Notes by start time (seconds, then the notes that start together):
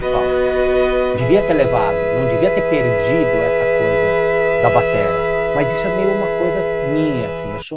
0.00 B3 F#4 B4 D#5
1.18 E3 G#4 E5